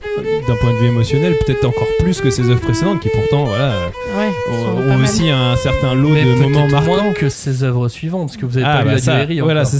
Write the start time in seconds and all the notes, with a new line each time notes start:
0.02 G#4
0.24 A4
0.42 B4
1.08 A4
1.50 G#4
1.70 A4
2.16 G4
2.39 F#4
2.61 E4
3.03 A4
3.45 D5
3.69 C5
3.93 B4
4.74 G4
5.18 C5
6.03 A#4
6.46 G#4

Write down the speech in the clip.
d'un point de vue émotionnel, peut-être encore plus que ses œuvres précédentes, qui pourtant, voilà, Ouais, ont, mal. aussi un certain lot Mais de moments moins marquants. que ses œuvres suivantes, parce que vous avez Ah, pas bah lu ça, voilà, c'est